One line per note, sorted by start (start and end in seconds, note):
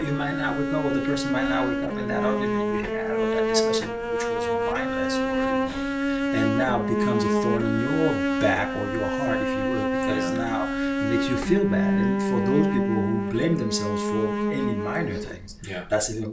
0.00 1.88 C#4
1.88 2.84 G#3
2.86 3.81 A3
3.84 4.76 A#3
4.76 5.71 C4
5.71 6.66 C#4
6.66 7.60 G#3
7.60 8.55 C#4
8.57 10.47 C4
10.47 11.42 C#4
11.44 13.32 G3
13.32 15.23 G#3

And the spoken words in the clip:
You might not wake up, or the person might not wake up, and that argument you had, or that discussion, which was mindless, or you know, and now becomes a thorn on your back or your heart, if you will, because Yeah. now it makes you feel bad. And for those people who blame themselves for any minor things, yeah that's even